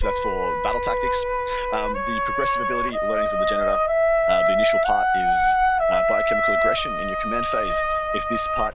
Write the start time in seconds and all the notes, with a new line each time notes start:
0.01 B4
1.94 C#5
2.91 D#5
3.87 E5
4.83 F#5
5.79 E5
6.76 D#5